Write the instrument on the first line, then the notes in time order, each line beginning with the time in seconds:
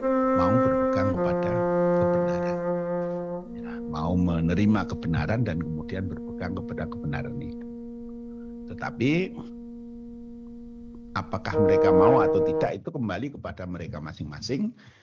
bassoon
0.00 C4
1.14 F3
3.42 A#3
11.51 D#3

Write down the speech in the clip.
mau berpegang kepada kebenaran. Ya, mau menerima kebenaran dan kemudian berpegang kepada kebenaran itu. Tetapi apakah mereka mau atau tidak itu kembali kepada mereka masing-masing